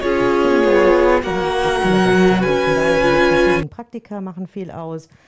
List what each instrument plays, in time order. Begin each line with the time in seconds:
0.00 cello C#4, viola F4, violin G#4 C#5
0.63 cello B3
1.22 cello A#3, viola F#4, violin A#4 F#5
1.83 cello F#3
2.40 cello C#4, violin B4 G#5
3.01 viola F4